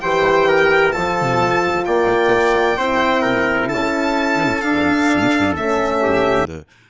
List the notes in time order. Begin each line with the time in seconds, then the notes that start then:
0.00 E3 G4 C5 G5
0.48 A#4
0.91 F3 F4 A4 A5
1.85 A#3 D5 G5
2.77 C4 E4 C5
3.21 A#4
3.67 C#4 A4 A5
4.60 D4 F5
5.56 A3 C#4 E5
6.02 G4